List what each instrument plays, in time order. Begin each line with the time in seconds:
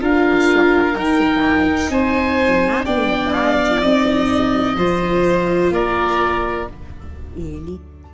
0.00 tuba D4, viola F4, violin A#4, oboe F5
0.93 viola D#4, tuba D#4, oboe G5
1.89 tuba C4, violin C5, oboe G#5
2.85 tuba B3, viola D4, violin D5, oboe G5
3.33 oboe F5
3.80 tuba C4, viola D#4, oboe D#5
4.76 tuba F3, viola F4, violin C5
5.70 tuba A#3, violin A#4, oboe D5